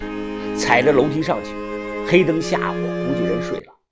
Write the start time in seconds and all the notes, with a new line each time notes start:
0.00 G#2 C4 D#4 G#4
1.19 G#3 D#4 G#4 C5
2.36 F3 F4 D5